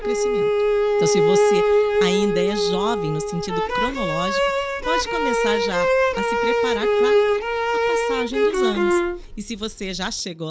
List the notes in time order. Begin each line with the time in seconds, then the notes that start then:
0.00 G#4
3.48 A4
3.69 B4
3.94 C#5
4.82 B4
5.05 A#4
5.71 C5
6.13 A#4
6.80 G#4
7.41 A#4
8.33 G#4
8.52 F#4
8.75 F4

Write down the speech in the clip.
crescimento. Então, se você ainda é jovem no sentido cronológico, pode começar já a se preparar para a passagem dos anos. E se você já chegou